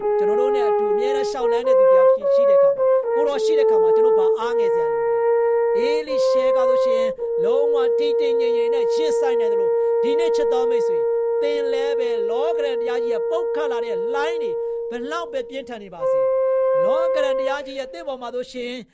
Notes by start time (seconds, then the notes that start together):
0.00 G#4
1.39 A#4
1.63 C5
2.20 C#5
2.76 C5
3.03 A#4
3.32 A4
4.41 A#4
6.07 C5
7.18 A#4
15.98 C5